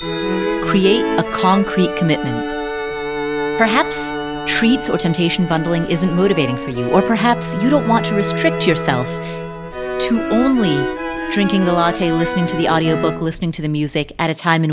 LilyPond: <<
  \new Staff \with { instrumentName = "violin" } { \time 4/4 \tempo 4 = 145 b'2 a'4 e''4 | fis''1~ | fis''1~ | fis''1~ |
fis''16 dis''4 e''2~ e''8.~ | e''2.~ e''8 dis''8~ | dis''8 e''4 fis''4 gis''4.~ | gis''8 fis''2~ fis''8 e''4 | }
  \new Staff \with { instrumentName = "violin" } { \time 4/4 gis'2 e'4 cis''4 | d''4 a'2.~ | a'1~ | a'2~ a'16 cis''4.~ cis''16~ |
cis''16 b'2.~ b'8.~ | b'1~ | b'4 ais'8 b'2 cis''8~ | cis''4 b'4. a'8 gis'4 | }
  \new Staff \with { instrumentName = "viola" } { \time 4/4 e'2 cis'4 a'4~ | a'4 d'2.~ | d'1~ | d'2~ d'16 cis'4.~ cis'16~ |
cis'16 fis'4 gis'2~ gis'8.~ | gis'2.~ gis'8 fis'8~ | fis'8 e'4 fis'4 e'4.~ | e'2 dis'4 b4 | }
  \new Staff \with { instrumentName = "cello" } { \time 4/4 e8 fis8 gis8 e8 a2 | d'2. d4~ | d1~ | d4~ d16 d'4 ais4.~ ais16~ |
ais16 b4 e2~ e8.~ | e2.~ e8 b8~ | b8 cis'4 dis'4 e'8 dis'8 cis'8 | b8 a8 b4 b,4 e4 | }
>>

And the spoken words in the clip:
create a concrete commitment. Perhaps treats or temptation bundling isn't motivating for you, or perhaps you don't want to restrict yourself to only drinking the latte, listening to the audiobook, listening to the music at a time in